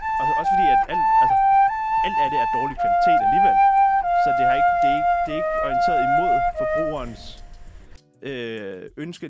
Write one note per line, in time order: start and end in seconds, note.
0.00 0.42 A5
0.43 0.85 G5
0.90 1.29 A5
1.29 1.68 G5
1.68 2.73 A5
2.77 3.19 F5
3.19 4.02 G5
4.02 5.28 F5
5.28 5.68 D#5
5.68 6.52 F5
6.54 6.96 D#5